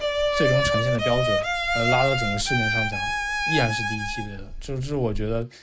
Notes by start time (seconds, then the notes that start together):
0.00 D5
0.98 D#5
1.43 F5
2.45 G5
2.91 G#5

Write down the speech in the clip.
最终呈现的标准，呃，拉到整个市面上讲，依然是第一梯队的。就是我觉得